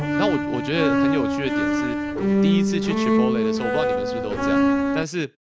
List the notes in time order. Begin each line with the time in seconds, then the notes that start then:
0.00 D4
0.72 C#4
1.44 D4
2.19 G3
2.89 A3
3.59 B3
4.35 C#4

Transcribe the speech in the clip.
然后我我觉得很有趣的点是，第一次去 Chipotle 的时候，我不知道你们是不是都这样，但是